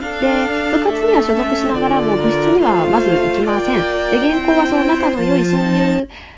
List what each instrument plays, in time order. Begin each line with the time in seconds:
0.00 viola D4, cello D4, violin A4 F5
0.86 cello A3, violin E5
1.32 viola C#4
1.73 cello D3, viola F4, violin D5
2.16 violin A#4
2.58 cello A3, violin C5 F5
3.44 cello A#3, violin D5 G5
4.29 cello C4, viola E4, violin C5
5.16 cello F3, viola F4, violin A5
5.60 viola D#4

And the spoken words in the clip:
で部活には所属しながらも部室にはまず行きません。で原稿はその仲の良い親友